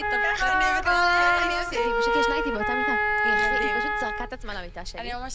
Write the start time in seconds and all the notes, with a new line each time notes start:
0.00 G#4
0.38 F#4
0.84 F4
1.75 A#4
2.58 G#4